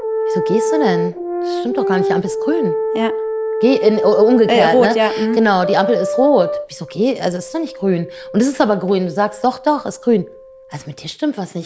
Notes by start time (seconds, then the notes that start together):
0.00 A4
1.15 F4
1.66 G4
2.24 A4
5.60 D5
6.69 C5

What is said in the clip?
wieso gehst du denn? Das stimmt doch gar nicht, die Ampel ist grün. Ja. Geh in, äh, umgekehrt, Äh, rot, ne? ja, mhm. Genau, die Ampel ist rot. Wieso geh? Also ist doch nicht grün. Und es ist aber grün. Du sagst doch, doch, ist grün. Also mit dir stimmt was nicht.